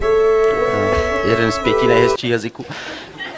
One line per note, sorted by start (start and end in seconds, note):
0.00 0.54 A3
0.00 1.65 A4
0.00 1.63 C#5
0.00 2.16 E5
0.55 1.10 B3
1.10 1.64 C#4
1.63 2.16 A3
1.63 2.16 G4
1.63 2.16 B4